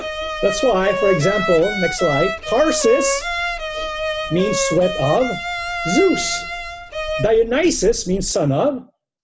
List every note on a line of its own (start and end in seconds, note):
0.00 0.80 D#5
0.82 1.21 C#5
1.21 1.61 E5
1.62 1.98 F#5
1.98 2.38 E5
2.43 2.81 D#5
2.81 3.21 C#5
3.21 3.59 F5
3.59 4.38 D#5
4.38 4.78 C#5
4.81 5.20 D#5
5.20 6.90 F5
6.92 7.32 D#5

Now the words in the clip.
That's why, for example, next slide, Tarsus means sweat of Zeus. Dionysus means son of